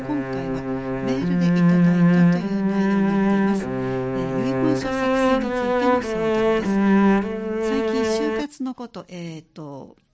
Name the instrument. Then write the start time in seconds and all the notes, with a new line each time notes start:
cello
0.00 C3
1.21 F3
2.40 G3
3.62 C3
4.83 C4
5.42 B3
6.02 A3
6.65 G3
7.22 A3